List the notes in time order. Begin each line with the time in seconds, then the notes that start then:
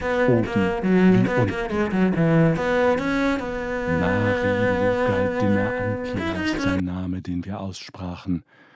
0.00 B3
0.46 A#3
0.82 F#3
1.26 B3
1.49 A#3
1.70 G#3
1.91 F#3
2.15 E3
2.56 B3
2.98 C#4
3.39 B3
6.18 E4
6.35 D#4
6.57 C#4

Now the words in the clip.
oben wie unten. Nari Lugaldimer Ankia ist sein Name, den wir aussprachen.